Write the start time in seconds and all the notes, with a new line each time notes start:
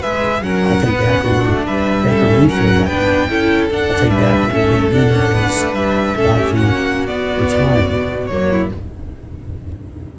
0.00 G#3 G#4 B4 E5
0.41 F#3 C#4 A#4 F#5
0.84 B3 B4
1.05 C#4
1.22 D4 F#4
1.47 A3
1.66 G3 B4 E5
2.07 C#4 A4
2.47 F#3 A#4 F#5
2.85 B3 D4 B4 G5
3.29 C#4 E4 A4
3.70 D4 F#5
4.08 G3 B4 E5
4.49 A3 C#4 A4
4.91 D4 F#5
5.10 C#4
5.32 B3 B4
5.53 A3
5.73 G3 E5
6.15 A3 C#4 A4
6.36 G4
6.54 A#3 F#4 F#5
7.06 B3 D5
7.90 B2
8.26 F#3 A#3 C#5
8.50 E4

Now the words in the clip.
I'll take Dak over Baker Mayfield right now. I'll take Dak over Big Ben, who is about to retire.